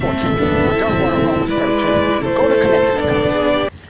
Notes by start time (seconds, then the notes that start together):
0.00 A3 C4 A4 E5
0.38 B3 D4
0.72 C4 E4
1.48 G#3 B4 D5
2.21 A3 A4 C5
2.93 B3 D4 D5
3.32 G#4
3.54 G4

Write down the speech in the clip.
14. I done one on Romans 13. You go to connecting the dots.